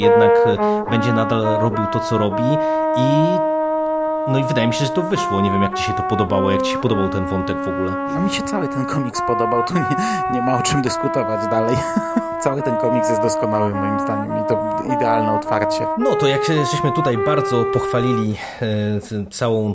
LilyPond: \new Staff \with { instrumentName = "trombone" } { \time 4/4 \tempo 4 = 105 ais4 gis8 cis'4 dis'8 e'4 | dis'1~ | dis'4 f'4 fis'4 c'4 | cis'1 |
f'4 fis'2 e'4~ | e'2 dis'2 | cis'4 dis'4 d'4 dis'4 | gis'4 f'4 g'2 | }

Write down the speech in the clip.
jednak e, będzie nadal robił to, co robi i no i wydaje mi się, że to wyszło. Nie wiem, jak ci się to podobało, jak ci się podobał ten wątek w ogóle. No mi się cały ten komiks podobał, tu nie, nie ma o czym dyskutować dalej. cały ten komiks jest doskonały moim zdaniem i to idealne otwarcie. No to jak żeśmy tutaj bardzo pochwalili e, całą